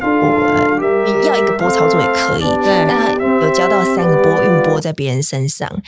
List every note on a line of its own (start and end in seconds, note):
0.00 0.80 D4
0.00 0.77 F4
0.00 0.81 A4
0.00 0.80 F5
0.77 1.60 G3
0.77 1.57 G4
0.77 1.60 A#4
0.77 1.59 E5
1.59 2.40 A3
1.59 2.40 C4
1.59 2.40 A4
1.59 2.39 F5
2.40 3.21 B3
2.40 3.20 D4
2.40 4.42 G4
2.40 3.19 D5
3.19 3.99 C4
3.19 4.00 C4
3.19 3.97 E5
3.97 4.80 G3
3.97 4.79 B3
3.97 4.77 D5
4.42 4.80 F4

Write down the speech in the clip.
我你要一个波操作也可以。对，但他有教到三个波运波在别人身上，